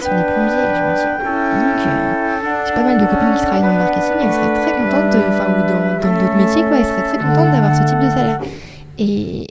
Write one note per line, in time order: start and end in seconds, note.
0.00 1.20 B3
0.00 1.21 D4
0.00 1.21 B4
0.00 2.42 G5
1.23 2.43 C#4
1.23 2.41 E4
1.23 3.62 A4
2.41 6.01 D4
2.41 3.02 D4
2.41 4.83 F#5
3.04 3.61 C#4
3.61 4.21 B3
3.61 6.02 B4
4.21 4.81 A3
4.82 6.02 G3
4.82 7.22 E5
6.02 7.21 A3
6.02 7.22 C#4
6.02 8.42 A4
7.21 8.40 D3
7.21 8.42 A3
7.21 8.42 F#5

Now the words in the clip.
sur des plombiers. Et je me dis, disons que j'ai pas mal de copines qui travaillent dans le marketing. Elles seraient très contentes, enfin, ou dans d'autres métiers, quoi. Elles seraient très contentes d'avoir ce type de salaire. Et,